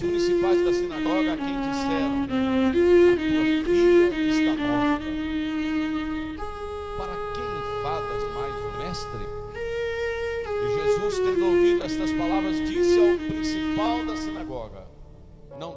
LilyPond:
\new Staff \with { instrumentName = "viola" } { \time 4/4 \tempo 4 = 132 f'2 dis'4 cis'4~ | cis'4 c'4 f'4 dis'4 | f'4 dis'4 d'4 dis'4~ | dis'2 gis'2~ |
gis'1~ | gis'4 ais'2 gis'4~ | gis'8 fis'8 f'4 dis'2 | f'4 dis'2. | }